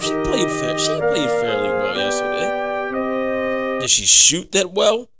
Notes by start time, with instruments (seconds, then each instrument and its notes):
0.00 tuba D#3, trombone G4, horn A#4, trumpet D#5
0.49 horn D#5
0.96 tuba A#3, trombone A#4, horn D5, trumpet F5
1.46 trombone G#4, horn C5
1.92 tuba B3, trombone G4, horn D5, trumpet G5
2.89 tuba C4, horn C5, trumpet D#5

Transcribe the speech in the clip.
She played fair. She played fairly well yesterday. Did she shoot that well?